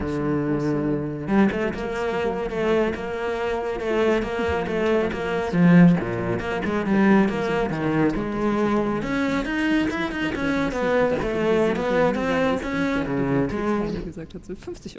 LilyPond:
\new Staff \with { instrumentName = "cello" } { \time 4/4 \tempo 4 = 138 d2. g8 a8 | ais4.~ ais16 a4 ais4~ ais16~ | ais8. a4 ais4 a4 ais16~ | ais8. f4 ais,4 ais8 gis8 g16~ |
g8. ais4 dis4 gis4~ gis16~ | gis8. cis'4 dis'4 e'8 dis'8 cis'16~ | cis'8. b4 a4~ a16 b4 | c'4 cis'4 cis4 gis4 | }